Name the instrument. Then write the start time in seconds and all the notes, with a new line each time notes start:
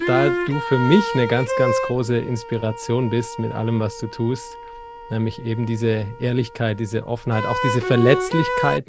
violin
0.00 F4
0.50 A#4
1.46 C5
1.95 A#4
7.31 B4
7.81 F#4
8.29 B4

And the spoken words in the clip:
da du für mich eine ganz, ganz große Inspiration bist mit allem, was du tust nämlich eben diese Ehrlichkeit, diese Offenheit, auch diese Verletzlichkeit